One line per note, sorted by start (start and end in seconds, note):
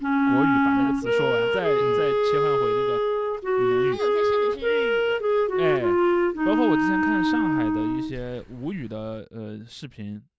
0.00 1.02 C#4
1.02 1.61 A#4
1.61 3.39 G#4
3.42 3.95 F#4
3.95 4.54 G#4
4.61 5.20 A#4
5.20 5.48 G#4
5.48 5.78 F#4
5.79 6.33 F4
6.33 8.12 D#4